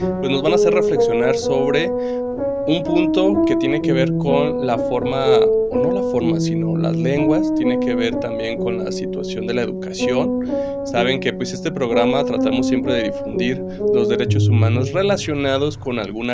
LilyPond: \new Staff \with { instrumentName = "tuba" } { \time 4/4 \tempo 4 = 126 fis4 gis4 ais4 b4~ | b4 cis'4 dis'4 e'4 | e4 b4 cis'8 b8 a4 | b4 e2 dis'4 |
b4 cis'4 fis2~ | fis4 b4 cis'4 fis4~ | fis4 b4 c'4 cis'4 | fis4 gis4 gis,4 cis4 | }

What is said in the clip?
pues nos van a hacer reflexionar sobre un punto que tiene que ver con la forma, o no la forma, sino las lenguas, tiene que ver también con la situación de la educación. Saben que pues este programa tratamos siempre de difundir los derechos humanos relacionados con alguna